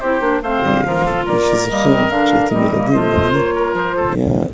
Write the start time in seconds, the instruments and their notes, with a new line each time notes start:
0.00 bassoon C4, clarinet E4, oboe G4, flute C5
0.20 bassoon A#3, clarinet D4
0.42 bassoon A3, clarinet C4, oboe C5, flute F5
0.64 bassoon G3
0.84 bassoon F3, clarinet F4, oboe A#4
1.05 oboe A4
1.24 bassoon A#3, oboe A#4, flute D5
1.68 bassoon G3, clarinet A#3, flute D#5
1.89 clarinet C4
2.09 bassoon D3, clarinet D4, flute F5
2.49 bassoon G3, clarinet C4, flute D#5
2.75 clarinet A#3
2.91 bassoon A3, clarinet F4, oboe C5
3.32 bassoon A#3, flute C#5
3.55 oboe A#4
3.73 bassoon F3, flute C5
3.96 oboe A4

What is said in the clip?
אה, מי שזוכר, כשהייתם ילדים, גם אני, היה